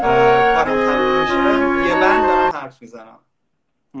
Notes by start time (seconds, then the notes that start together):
0.00 A#3 A#4 C#5 F#5
0.62 C4 G#4 D#5 G#5
0.94 F#4
1.26 C#4 F4
1.59 C#5
1.87 D#4 F#4 A5
2.22 C5